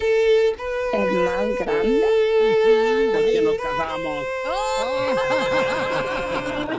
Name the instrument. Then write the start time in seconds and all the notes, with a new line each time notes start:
violin
0.00 A4
0.58 B4
1.66 A4
3.58 B4
3.88 C5